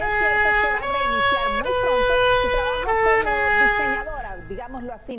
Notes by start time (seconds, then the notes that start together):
0.00 G#4
0.81 C#5
1.64 B4
2.86 A4
3.24 G#4